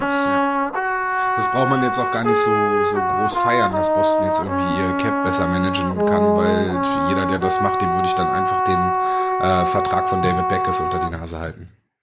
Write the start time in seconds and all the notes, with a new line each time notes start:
0.00 C#4
0.74 F#4
2.25 G#4
2.94 F#4
3.34 F4
3.71 D#4
4.46 C#4
5.94 G#3
6.69 C#4
7.40 F#4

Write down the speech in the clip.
Ja. Das braucht man jetzt auch gar nicht so, so groß feiern, dass Boston jetzt irgendwie ihr Cap besser managen kann, weil jeder, der das macht, dem würde ich dann einfach den äh, Vertrag von David Beckes unter die Nase halten.